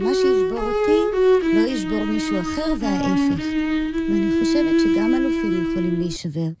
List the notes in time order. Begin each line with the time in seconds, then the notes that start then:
0.00 F#4
0.57 G#4
1.12 F#4
1.41 E4
1.67 D#4
2.80 C#4
3.37 D#4
3.93 E4